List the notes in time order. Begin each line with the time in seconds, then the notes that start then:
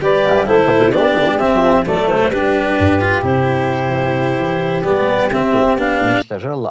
0.00 G3 G4 B4 D5
0.46 A3 E4 A4 C5
0.91 B3 D4 G4 D5
1.38 C4 E5
1.85 F#3 A3 A4 D5
2.08 C5
2.29 G3 D4 G4 B4
2.78 G2
3.00 F4
3.21 C3 E4 C5
4.37 E3
4.84 G3 B3 D5
5.31 C4 E5
5.76 B3 D4 F5